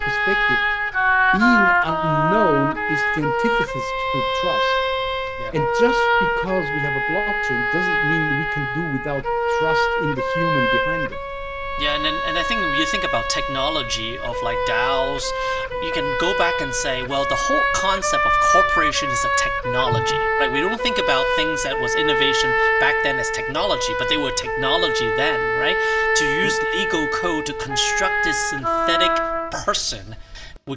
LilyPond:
\new Staff \with { instrumentName = "oboe" } { \time 4/4 \tempo 4 = 65 gis'4 fis'8 f'8 dis'4 gis'8 ais'8 | c''2 ais'4 gis'4~ | gis'2 ais'4 c''4 | cis''2.~ cis''8 b'8~ |
b'8 c''8 b'4. cis''4 d''8~ | d''8 cis''8. b'16 a'4 b'4 a'8~ | a'4. b'4 a'4.~ | a'2 gis'4 e'4 | }